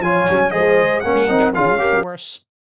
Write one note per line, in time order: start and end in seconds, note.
0.00 0.25 F3
0.00 0.29 F4
0.00 0.52 C#5
0.00 0.51 G#5
0.29 0.55 F#3
0.29 0.51 C#4
0.51 1.04 G#3
0.51 1.02 G#4
0.51 1.03 C5
0.51 1.00 D#5
1.00 1.29 A#3
1.00 1.27 C#4
1.00 1.54 A#4
1.00 1.50 F#5
1.27 1.54 C4
1.27 1.53 D#4
1.54 2.03 C#4
1.54 1.78 F4
1.54 1.80 G#4
1.54 2.03 F5
1.78 2.03 G4
1.78 2.03 A#4